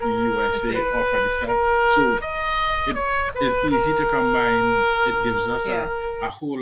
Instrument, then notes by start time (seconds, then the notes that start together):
oboe
0.00 A#4
0.73 B4
1.47 A#4
2.21 D#5
2.94 C#5
3.34 B4
3.71 A#4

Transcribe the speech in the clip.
the USA Mm-hmm. off at the side. So it is easy to combine. It gives us Yes. a, a whole